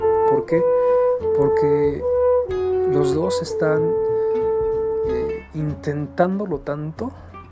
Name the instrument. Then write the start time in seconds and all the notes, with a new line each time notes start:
horn
0.00 A4
0.49 B4
1.20 A4
1.99 B4
2.45 F#4
3.20 B4
3.46 A4